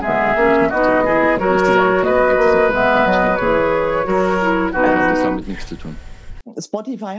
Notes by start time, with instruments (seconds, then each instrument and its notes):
0.00 bassoon G#3, clarinet B3, oboe G#4, flute E5
0.35 bassoon A#3, clarinet C#4
0.69 bassoon B3, clarinet D#4, oboe F#4, flute D#5
1.05 clarinet E4, oboe G#4
1.38 bassoon F#3, clarinet F#4, oboe A#4, flute C#5
2.03 bassoon B3, oboe B4, flute D#5
2.37 bassoon A#3
2.71 bassoon G#3, clarinet B3, flute E5
3.05 bassoon F#3, flute D#5
3.35 clarinet G#4, flute C#5
3.41 bassoon E3
4.03 bassoon F#3, clarinet F#4, oboe A#4
4.41 clarinet E4
4.72 bassoon B2, clarinet D#4, oboe F#4, flute B4